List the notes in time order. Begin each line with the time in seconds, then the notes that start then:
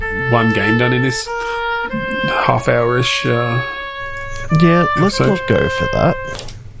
0.00 A4
1.26 A#4
1.89 C5
2.56 C#5
4.49 D5
5.12 C5